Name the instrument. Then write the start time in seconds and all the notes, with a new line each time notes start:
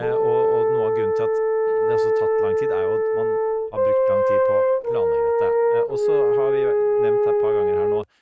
horn
0.00 A4
3.74 C5
4.84 A#4
5.89 G#4